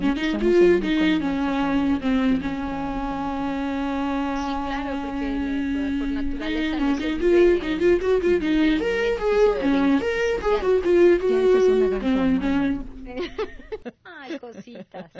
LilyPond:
\new Staff \with { instrumentName = "viola" } { \time 4/4 \tempo 4 = 150 cis'8 dis'8 f'4 dis'4 cis'4~ | cis'4 c'4 cis'2~ | cis'1~ | cis'1 |
dis'4 cis'8 dis'8 f'4 dis'8 f'8 | fis'8 f'8 dis'4 ais'4 gis'4 | cis'4 ais'4 gis'8 fis'8 f'4 | fis'2 c'4 cis'4 | }